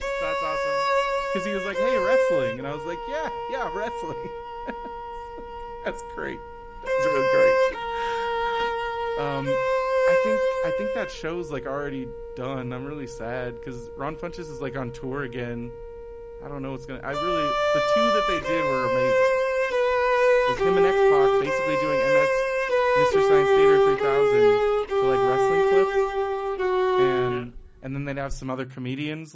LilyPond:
\new Staff \with { instrumentName = "violin" } { \time 4/4 \tempo 4 = 70 cis''2 c''4 ais'4~ | ais'1 | c''4 ais'2 c''4~ | c''4 ais'2.~ |
ais'1 | d''4. c''4. b'4 | g'4 c''4. b'8 g'4 | gis'4 g'2 fis'4 | }